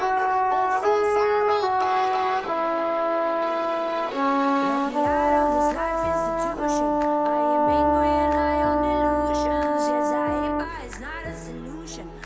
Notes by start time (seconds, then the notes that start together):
0.00 F#4
0.82 G#4
1.61 F#4
2.47 E4
4.12 C#4
4.92 D4
5.74 E4
6.58 D4